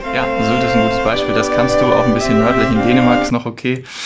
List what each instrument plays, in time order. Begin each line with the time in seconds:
0.00 cello A3, viola C4, violin C5 F5
1.11 cello B3, viola D4, violin G4 D5
2.19 cello C4, viola C4, violin E5
2.74 viola D4, violin F5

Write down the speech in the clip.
Ja, Sylt ist ein gutes Beispiel. Das kannst du auch ein bisschen nördlich in Dänemark ist noch okay.